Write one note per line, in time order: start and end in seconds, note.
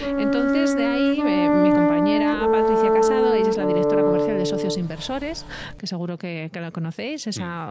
0.00 1.16 C#4
1.16 2.36 D4
2.38 3.56 A3
3.56 4.76 D3